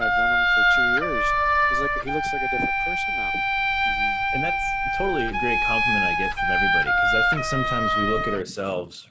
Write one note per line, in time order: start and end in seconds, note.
0.00 1.00 F5
1.00 2.02 D5
2.06 5.32 G5
5.32 6.34 G#5
6.36 6.86 G5
6.86 7.35 F5
7.35 8.37 D#5